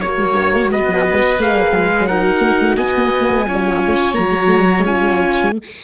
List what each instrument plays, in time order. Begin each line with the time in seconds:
0.00 cello A#3, horn F#4, trumpet C#5, oboe C#5
0.71 cello B3, oboe B4, trumpet D#5
1.39 cello A#3, horn G#4, trumpet F5
1.74 cello G#3
2.06 cello D#4, horn F#4, oboe A#4, trumpet F#5
2.75 cello B3, oboe D#5, trumpet G#5
3.46 cello C#4, horn F4, oboe C#5
4.14 cello F#3, horn F#4, trumpet A#5
4.84 cello C#4, horn F4, trumpet G#5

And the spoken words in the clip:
не знаю, вагітна, або ще там з якимись венеричними хворобами, або ще з якимось, я не знаю чим.